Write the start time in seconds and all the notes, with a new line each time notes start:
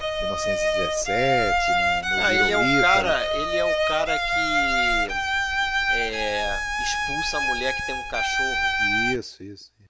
0.00 D#5
1.05 F5
2.02 F#5
2.51 F5
3.05 D#5
4.05 F5
5.08 G5
6.12 G#5
8.13 G5